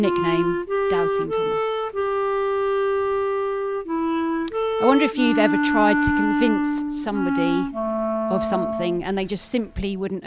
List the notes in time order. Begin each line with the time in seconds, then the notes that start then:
0.00 F4
0.66 G4
1.27 A4
1.93 G4
3.85 E4
4.50 A4
5.13 D4
7.09 C#4
7.71 A3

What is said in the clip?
nickname Doubting Thomas. I wonder if you've ever tried to convince somebody of something and they just simply wouldn't